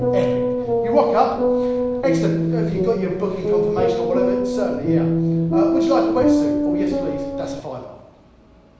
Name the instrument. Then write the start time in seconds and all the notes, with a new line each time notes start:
tuba
0.00 B3
0.67 A#3
1.37 B3
2.04 E3
2.75 F#3
3.43 G#3
3.78 A#3
4.12 B3
4.84 E3
5.50 E4
6.20 D4
6.90 C#4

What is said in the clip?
Epic. You rock up, excellent. Have you got your booking confirmation or whatever? Certainly, yeah. Uh, would you like a wetsuit? Oh, yes, please. That's a fiver.